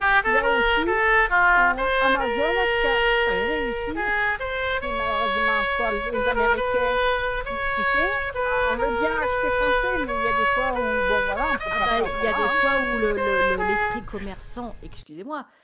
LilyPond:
\new Staff \with { instrumentName = "oboe" } { \time 4/4 \tempo 4 = 137 g'8 a'8 ais'4 a'4 f'4 | c''4 ais'2.~ | ais'4 gis'4 c''4 cis''4~ | cis''2 b'8 ais'8 b'4~ |
b'4 cis''2 b'4 | ais'4 b'2 cis''4~ | cis''8 b'4. cis''8 dis''4 cis''8~ | cis''2 c''4 gis'4 | }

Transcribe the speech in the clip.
il y a aussi euh, Amazon qui a réussi. C'est malheureusement encore les Américains qui, qui fait. On veut bien acheter français, mais il y a des fois où, bon, voilà, on peut Ah pas bah, faire il y a des hein. fois où le- le- le- l'esprit commerçant, excusez-moi,